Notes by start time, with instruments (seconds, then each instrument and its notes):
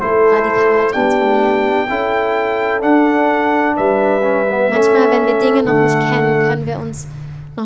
0.00 tuba A3, trombone E4, horn A4, trumpet C5
0.92 tuba B3, trombone D4, horn G4, trumpet G5
1.89 tuba C#4, trombone E4, horn A4
2.80 trombone D4, tuba D4, trumpet F#5
3.76 tuba G3, horn B4, trumpet E5
4.22 trombone C#4
4.48 trombone B3
4.70 tuba A3, trombone C#4, horn A4
5.63 tuba D3, trombone A3, trumpet F#5